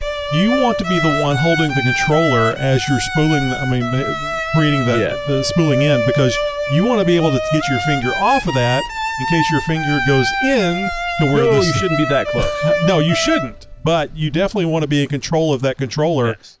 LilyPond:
\new Staff \with { instrumentName = "violin" } { \time 4/4 \tempo 4 = 142 d''2 e''4 fis''4 | g''4 e''4 fis''2~ | fis''4 e''2. | d''1~ |
d''4 dis''4 f''4 g''8 gis''8 | ais''4 a''2 g''4~ | g''4 f''2 e''4~ | e''4 d''2 e''4 | }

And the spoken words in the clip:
you want to be the one holding the controller as you're spooling. I mean, eh, creating the Yeah. the spooling in because you want to be able to get your finger off of that in case your finger goes in to where no, the you shouldn't be that close. no, you shouldn't. But you definitely want to be in control of that controller Yes.